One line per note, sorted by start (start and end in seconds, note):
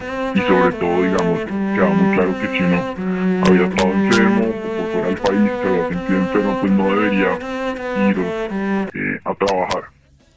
0.00 0.36 C4
0.36 0.72 B3
0.72 1.46 A3
1.49 2.22 G3
2.22 2.96 C4
2.96 3.70 F#3
3.73 4.43 G3
4.43 5.17 A3
5.18 5.92 B3
5.93 6.67 C4
6.67 7.41 B3
7.41 7.76 C4
7.76 8.13 B3
8.17 8.50 A3
8.50 8.87 G3